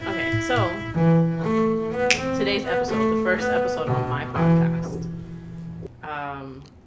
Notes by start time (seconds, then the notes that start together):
0.00 E4
0.95 E3
1.44 A3
1.92 B3
2.16 C4
2.64 B3
2.89 A3
3.39 B3
3.87 B2
4.36 E3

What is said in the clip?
Okay, so today's episode, the first episode on my podcast. Um,